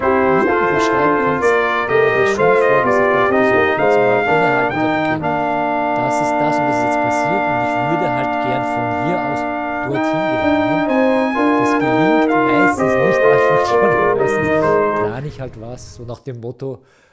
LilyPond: <<
  \new Staff \with { instrumentName = "trumpet" } { \time 4/4 \tempo 4 = 127 c''2. d''4 | dis''4 f''8 dis''8 d''4 dis''4 | f''2 g''4 f''4~ | f''1~ |
f''1~ | f''4 g''2 gis''4~ | gis''4 g''4 f''4 dis''4~ | dis''4 d''4 dis''4 c''4 | }
  \new Staff \with { instrumentName = "horn" } { \time 4/4 g'4 a'2 ais'4~ | ais'4 c''4 g'2 | c''4 ais'2.~ | ais'1~ |
ais'1~ | ais'2. c''4 | ais'2. c''4~ | c''4 ais'2~ ais'8 gis'8 | }
  \new Staff \with { instrumentName = "trombone" } { \time 4/4 e'4 f'2. | g'4 f'2 dis'4~ | dis'4 d'4 dis'4 d'4~ | d'1~ |
d'1~ | d'4 dis'2. | f'4 dis'4 f'4 g'4 | f'2 dis'2 | }
  \new Staff \with { instrumentName = "tuba" } { \time 4/4 c'4 f'8 e'8 d'8 c'8 ais4 | a8 g8 a4 b4 c'8 ais8 | gis4 ais4 dis4 ais4~ | ais1~ |
ais1~ | ais4 dis'4 d'4 c'4 | d'4 dis'4. d'8 c'8 ais8 | a4 ais8 gis8 g8 dis8 gis4 | }
>>